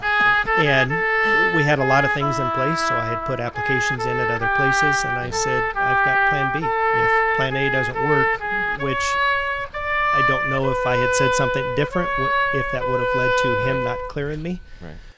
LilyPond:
\new Staff \with { instrumentName = "oboe" } { \time 4/4 \tempo 4 = 136 gis'4 a'8 gis'8 a'2 | gis'4 e'2. | gis'4 a'4 g'2 | a'4 g'2 a'4~ |
a'4 gis'4 a'4 gis'4 | cis''2 d''2 | b'2. cis''4~ | cis''4 b'2. | }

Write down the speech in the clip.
and we had a lot of things in place. So I had put applications in at other places, and I Yeah. said, I've got plan B. If plan A doesn't work, which I don't know if I had said something different, if that would have led to him Right. not clearing me. right.